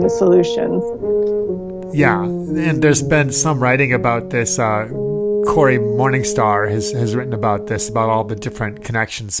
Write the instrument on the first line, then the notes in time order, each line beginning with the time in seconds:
tuba
0.00 A#3
1.01 G#3
1.47 F#3
1.99 F3
2.46 D#3
2.98 C#3
3.90 F#3
4.92 G#3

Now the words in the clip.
the solutions. Yeah, and there's been some writing about this. Uh, Cory Morningstar has has written about this about all the different connections